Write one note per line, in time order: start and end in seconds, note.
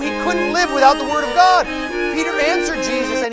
0.00 0.55 G#3
0.00 0.27 D#4
0.00 0.54 C5
0.00 0.55 G#5
0.27 0.54 F4
0.55 1.09 D#4
0.55 0.83 G4
0.55 1.08 D#5
0.55 1.63 A#5
0.83 1.10 G#4
1.08 1.24 A#3
1.08 1.62 A#4
1.08 1.62 D5
1.24 1.36 B3
1.36 1.63 A#3
1.62 1.90 C4
1.62 1.88 D#4
1.62 1.89 D#5
1.62 2.16 G#5
1.88 2.17 D4
1.88 2.15 F4
1.88 2.70 A#4
2.16 2.44 D#4
2.16 2.45 G4
2.16 2.70 G5
2.44 2.71 D4
2.44 2.70 F4
2.70 3.24 C4
2.70 3.24 D#4
2.70 3.24 C5
2.70 2.99 G#5
3.01 3.24 G5